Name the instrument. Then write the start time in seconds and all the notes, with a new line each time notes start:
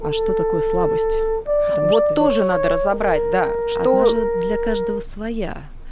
horn
0.00 A4
1.46 D5
2.17 C#5
2.90 A#4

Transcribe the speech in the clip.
а что такое слабость. Потому вот что тоже ведь надо разобрать, да. Что Она же для каждого своя.